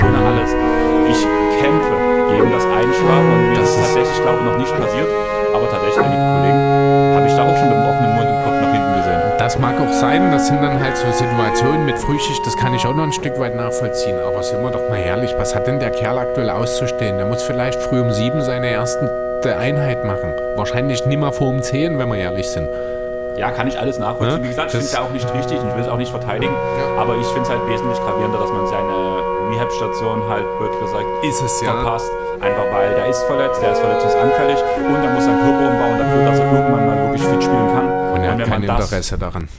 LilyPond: <<
  \new Staff \with { instrumentName = "flute" } { \time 4/4 \tempo 4 = 50 b'2 cis''4 dis''4~ | dis''4 f''2. | fis''4 gis''4 ais''4 dis''4~ | dis''1~ |
dis''1~ | dis''2 cis''2~ | cis''2. dis''4 | f''4 fis''4 f''4 fis''4 | }
  \new Staff \with { instrumentName = "saxophone" } { \time 4/4 fis'4 gis'4 ais'2 | c''4 cis''2.~ | cis''2. b'4~ | b'1~ |
b'1~ | b'2 ais'2~ | ais'2. b'4~ | b'4 ais'4 gis'4 ais'4 | }
  \new Staff \with { instrumentName = "cello" } { \time 4/4 dis'4. b8 fis'2 | gis'1 | cis'4 f'4 fis'2~ | fis'1~ |
fis'1~ | fis'1~ | fis'1 | gis'4 cis'2. | }
  \new Staff \with { instrumentName = "double bass" } { \time 4/4 b8 ais8 gis4 fis8 e8 dis4 | gis4 cis2 cis'8 b8 | ais4 b8 ais8 gis8 fis8 b4~ | b1~ |
b1~ | b4 b,4 fis2~ | fis2. b4 | ais8 b8 cis'4 cis4 fis4 | }
>>